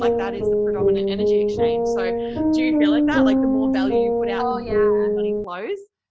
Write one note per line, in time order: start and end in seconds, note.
0.00 0.39 A#3
0.39 0.78 G#3
0.79 1.17 G3
1.17 1.55 G#3
1.57 2.35 A#3
2.36 2.72 D#4
2.72 3.11 D4
3.13 3.89 C4
3.89 4.67 A#3
4.68 5.44 G#3